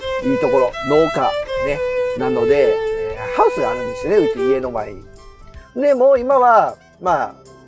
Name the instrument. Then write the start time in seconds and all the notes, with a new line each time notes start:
violin
0.00 C5
0.22 B4
0.73 E5
1.21 D5
1.46 C5
1.70 B4
2.18 A4
3.15 B4
4.13 A4
4.37 G4